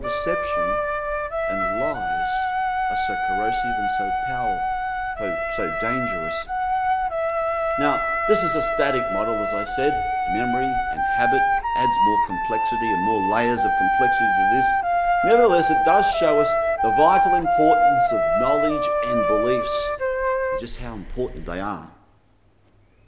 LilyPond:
\new Staff \with { instrumentName = "flute" } { \time 4/4 \tempo 4 = 93 d''2 e''4 fis''4~ | fis''1 | e''2 fis''4 e''4~ | e''2. fis''4~ |
fis''4 g''4 ais''4 a''4~ | a''4 g''2 f''4 | g''4 e''4 g''4 f''4 | e''4 d''2 c''4 | }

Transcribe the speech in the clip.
deception and lies are so corrosive and so powerful, so dangerous. Now, this is a static model, as I said. Memory and habit adds more complexity and more layers of complexity to this. Nevertheless, it does show us the vital importance of knowledge and beliefs and just how important they are.